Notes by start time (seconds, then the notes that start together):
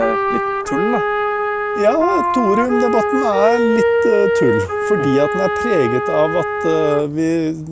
0.00 G4
0.65 G#4
2.00 F4
2.67 G#4
3.32 A#4
4.68 G#4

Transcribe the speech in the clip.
litt tull, da? Ja, thoriumdebatten er litt uh, tull. Fordi at den er preget av at uh, vi